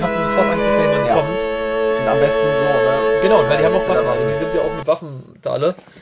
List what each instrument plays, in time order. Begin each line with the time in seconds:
0.00 cello G#3, viola E4, violin B4 E5
0.57 violin D5
1.08 cello A3, violin A4 C#5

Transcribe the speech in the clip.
hast du sofort Angst, dass da jemand Ja. kommt. Und am besten so, ne? Genau, weil Ja, die haben auch Waffen. Also Waffe. die sind ja auch mit Waffen da alle.